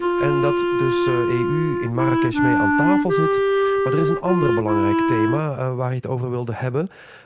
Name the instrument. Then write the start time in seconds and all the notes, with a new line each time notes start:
clarinet
0.00 F4
1.94 E4
2.31 D4
3.06 G4
4.23 F4
4.63 E4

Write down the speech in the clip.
En dat dus eh, EU in Marrakesh mee aan tafel zit. Maar er is een ander belangrijk thema eh, waar je het over wilde hebben.